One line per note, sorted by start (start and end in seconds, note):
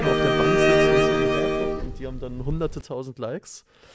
0.00 1.78 D#3
0.00 1.78 A#3
0.00 1.81 G4
0.00 1.80 D#5